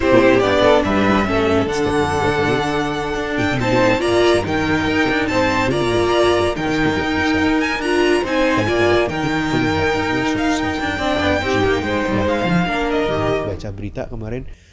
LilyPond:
<<
  \new Staff \with { instrumentName = "violin" } { \time 4/4 \tempo 4 = 142 c''4 d''4 e''2 | fis''1 | g''8 a''4 ais''4 g''4.~ | g''8 a''4 ais''2 g''8~ |
g''2 gis''8 ais''4 gis''8~ | gis''4. g''2~ g''8~ | g''8 f''8 g''2.~ | g''4 f''4. dis''4. | }
  \new Staff \with { instrumentName = "violin" } { \time 4/4 g'4. a'8 b'4 a'4~ | a'1~ | a'8 c''4 d''4 ais'4.~ | ais'8 c''4 d''2 ais'8~ |
ais'2.~ ais'8 c''8~ | c''8 d''4 ais'2~ ais'8~ | ais'2 d''4 g'4 | c''2 ais'2 | }
  \new Staff \with { instrumentName = "viola" } { \time 4/4 e'4 d'2 cis'4 | d'1~ | d'8 dis'4 f'4 dis'4.~ | dis'4. f'2 dis'8~ |
dis'2~ dis'8 f'4 dis'8~ | dis'8 f'4 dis'2~ dis'8~ | dis'2 d'4 dis'4~ | dis'2 d'4 g'4 | }
  \new Staff \with { instrumentName = "cello" } { \time 4/4 c'4 b4 g4 a4 | d2.~ d8 d'8~ | d'8 c'4 ais4 dis4 dis'8 | d'8 c'4 ais2 dis8~ |
dis8 dis'2 d'4 c'8~ | c'8 ais4 dis2 dis'8~ | dis'4. d'8 c'8 b8 c'8 ais8 | gis8 g8 gis8 f8 ais4 dis4 | }
>>